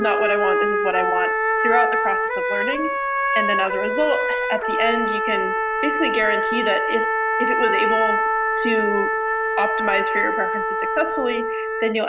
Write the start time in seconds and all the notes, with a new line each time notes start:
0.00 G#4
0.92 A4
2.29 B4
2.73 C#5
3.69 B4
4.62 A4